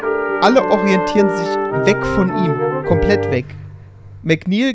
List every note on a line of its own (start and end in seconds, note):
0.00 0.28 A3
0.00 0.57 D4
0.00 0.58 G4
0.00 0.56 A#4
0.28 0.56 G3
0.56 1.13 F#3
0.56 1.69 D4
0.56 1.12 A4
0.56 1.13 C5
1.12 1.71 G3
1.12 2.25 G4
1.18 1.44 A#4
1.44 1.72 A4
1.69 2.26 C3
1.69 1.98 D#4
1.69 2.27 A#4
2.00 2.28 C4
2.26 2.83 D3
2.26 2.55 A3
2.26 2.83 F#4
2.26 2.83 A4
2.55 2.69 A#3
2.69 2.83 C4
2.83 3.45 G2
2.83 3.39 A#3
2.83 3.41 D4
2.83 3.40 G4